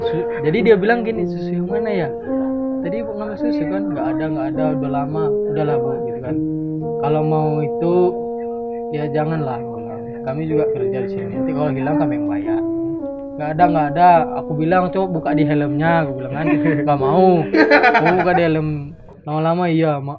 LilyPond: \new Staff \with { instrumentName = "tuba" } { \time 4/4 \tempo 4 = 106 ais4 fis4 f4 ais4 | c'4 cis'4 d'4 dis'4 | c'4 gis4 ais4 dis4 | ais1~ |
ais2~ ais8 a8 g4 | c'4 d'4 e'4 cis'4 | d'8 cis'8 b4 cis'4 d'4 | cis'4 d'4 g4 a4 | }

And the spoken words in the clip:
Su- jadi dia bilang gini susu yang mana ya? Tadi ibu ngambil susu kan? Nggak ada nggak ada udah lama. Udahlah bu gitu kan. Kalau mau itu ya janganlah aku bilang. Kami juga kerja di sini nanti kalau hilang kami yang bayar. Nggak ada nggak ada. Aku bilang coba buka di helmnya aku bilang kan. Nggak mau. Mau buka di helm? Lama-lama iya